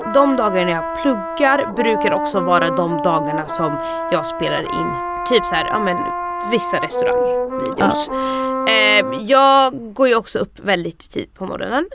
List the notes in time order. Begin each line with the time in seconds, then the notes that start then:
0.00 E4
1.76 D4
2.32 C4
2.86 D4
3.48 E4
4.64 F4
6.90 B3
7.47 C4
7.78 D4
8.08 C4